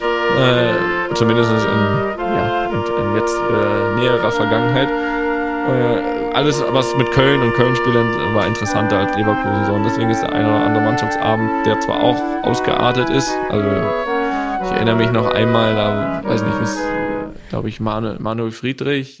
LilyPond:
<<
  \new Staff \with { instrumentName = "flute" } { \time 4/4 \tempo 4 = 111 d''4 c''4 d''4 dis''4 | f''4 d''2. | f''1 | ais''1 |
g''2 a''8 g''8 fis''4~ | fis''8 g''8 a''4 fis''2 | gis''4 e''4 fis''4. e''8 | dis''4 e''4 cis''4 b'4 | }
  \new Staff \with { instrumentName = "oboe" } { \time 4/4 ais'4 a'4 ais'2 | c''4 ais'2.~ | ais'1 | d''1~ |
d''4 c''8 ais'8 a'2~ | a'2. b'4~ | b'4 cis''2 b'8 ais'8 | b'2 ais'4 gis'4 | }
  \new Staff \with { instrumentName = "clarinet" } { \time 4/4 f'2. g'4 | f'1 | d'1 | f'1 |
d'4 dis'8 e'4. d'4~ | d'4 e'4 d'8 e'8 fis'4 | e'8 fis'8 gis'4 cis'4 fis'4~ | fis'4 b8 cis'8 dis'2 | }
  \new Staff \with { instrumentName = "bassoon" } { \time 4/4 ais4 f4 ais8 a8 g4 | a4 ais2.~ | ais1~ | ais1 |
b4 c'4 cis'4 d'4~ | d'4 cis'4 d'4 dis'4 | e'8 dis'8 cis'8 b8 ais8 gis8 fis4 | b4 gis4 g4 gis4 | }
>>